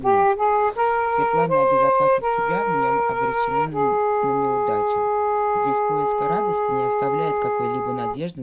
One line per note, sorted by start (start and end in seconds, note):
0.02 0.35 G4
0.35 0.72 G#4
0.75 1.48 A#4
1.48 2.20 C5
2.20 3.68 A#4
3.71 8.15 G#4